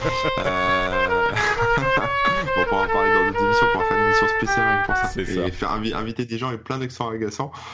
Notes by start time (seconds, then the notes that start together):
0.00 C5
0.44 C#5
0.91 C5
1.08 A#4
1.35 G#4
1.56 A#4
1.81 C5
2.00 C#5
2.45 C5
2.66 A#4
2.87 A4
3.34 A#4
3.78 A4
4.45 G4
4.88 F#4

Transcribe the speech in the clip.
euh... bon, pour en parler dans d'autres émissions, on pourra faire une émission spéciale rien que pour ça. C'est et ça. faire invi- inviter des gens avec plein d'accents agaçants,